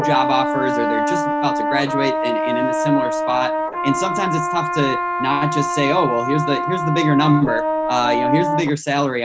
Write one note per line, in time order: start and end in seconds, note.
0.00 1.86 D4
1.86 3.72 D#4
3.73 7.44 F4
7.46 8.02 D#4
8.02 8.64 D4